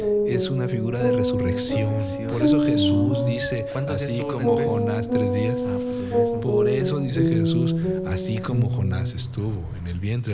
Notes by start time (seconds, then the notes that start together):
0.00 G#3
0.30 F#3
1.00 B3
1.69 C#4
2.39 D4
3.07 C#4
4.42 A#3
5.09 B3
6.11 A#3
6.46 G#3
6.78 F#3
7.15 E3
7.82 F#3
8.49 B2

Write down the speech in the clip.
es una figura de resurrección. Resurrección. Por eso Jesús dice, ¿Cuántos días así como? Jonás, tres días. Ah, pues lo mismo. Por eso dice Jesús, así como Jonás estuvo en el vientre